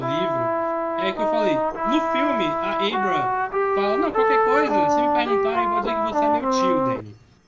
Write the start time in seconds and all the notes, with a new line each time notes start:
0.00 E4
1.15 D#4
1.74 E4
2.92 F#4
3.51 G4
4.13 A4
4.68 D4
5.25 G4
5.54 F4
5.85 E4
6.12 D4
6.41 C4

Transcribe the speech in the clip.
livro. É que eu falei. No filme, a Abra fala: Não, qualquer coisa, se me perguntarem, eu vou dizer que você é meu tio, Danny.